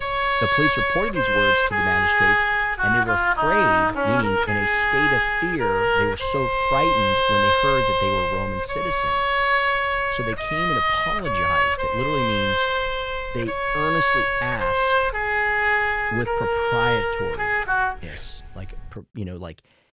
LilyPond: \new Staff \with { instrumentName = "oboe" } { \time 4/4 \tempo 4 = 107 cis''2 c''4 gis'4~ | gis'4 fis'8 f'8 dis'4 cis'8 ais'8 | gis'2 ais'4 c''4~ | c''2.~ c''8 cis''8~ |
cis''2~ cis''8 dis''4. | cis''4 c''2. | cis''2 c''4 gis'4~ | gis'4 ais'2 gis'8 fis'8 | }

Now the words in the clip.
The police reported these words to the magistrates, and they were afraid, meaning in a state of fear. They were so frightened when they heard that they were Roman citizens. So they came and apologized. It literally means they earnestly asked with proprietary like you know like